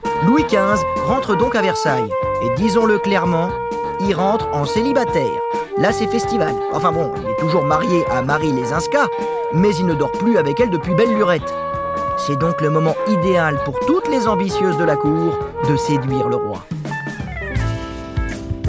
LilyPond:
\new Staff \with { instrumentName = "saxophone" } { \time 4/4 \tempo 4 = 116 ais'4 c''4. ais'8 a'4 | c''4 ais'2. | a'4 ais'2 g'4~ | g'2 c''2 |
ais'1~ | ais'4 c''4 cis''2~ | cis''4 c''4 cis''8 b'8 ais'4 | gis'2 ais'4 gis'4 | }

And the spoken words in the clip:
Louis XV rentre donc à Versailles. Et disons-le clairement, il rentre en célibataire. Là, c'est festival. Enfin bon, il est toujours marié à Marie Lesinska, mais il ne dort plus avec elle depuis belle lurette. C'est donc le moment idéal pour toutes les ambitieuses de la cour de séduire le roi.